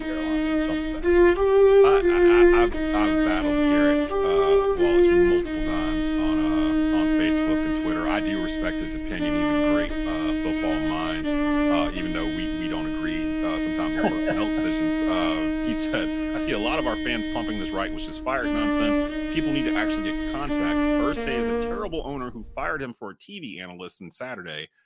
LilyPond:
\new Staff \with { instrumentName = "viola" } { \time 4/4 \tempo 4 = 88 dis'4. f'8 g'4 f'4 | dis'4 d'4 g'4 f'4 | dis'1~ | dis'4. d'4 dis'4.~ |
dis'8 d'4 dis'2~ dis'8~ | dis'1~ | dis'2. d'4 | dis'2 d'4 ais4 | }